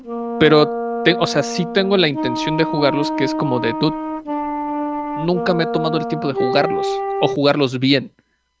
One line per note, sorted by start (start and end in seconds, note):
0.00 2.10 A#3
2.10 4.21 D#4
4.22 5.27 D4
5.28 6.31 A#3
6.31 7.36 G4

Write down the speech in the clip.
pero, o sea, sí tengo la intención de jugarlos, que es como de, dude, nunca me he tomado el tiempo de jugarlos o jugarlos bien.